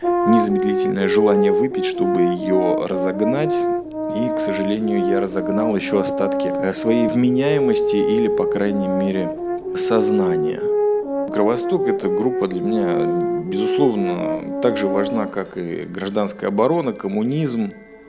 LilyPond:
\new Staff \with { instrumentName = "horn" } { \time 4/4 \tempo 4 = 125 f'4 fis'4 gis'4. fis'8 | f'4 dis'4 cis'8 dis'8 f'4 | dis'2 f'4 dis'4 | cis'2 dis'4 gis'4~ |
gis'2 cis'4 dis'8 f'8 | fis'2 gis'4 cis'8 dis'8 | f'8 g'8 gis'8 fis'8 f'2 | fis'4 f'8 dis'8 cis'2 | }